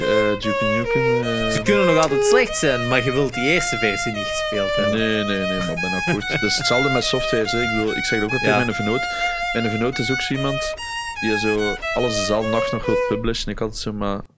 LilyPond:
\new Staff \with { instrumentName = "violin" } { \time 4/4 \tempo 4 = 145 c''4 cis''4 ais'4 dis''4 | c''4 gis'4 dis''2 | f''2 dis''4 d''4 | dis''2 gis''4 fis''4 |
f''4 dis''4 f''4 fis''4 | gis''4 f''2. | fis''4 dis''4 ais''4 gis''4 | fis''8 e''8 dis''4 cis''4 b'4 | }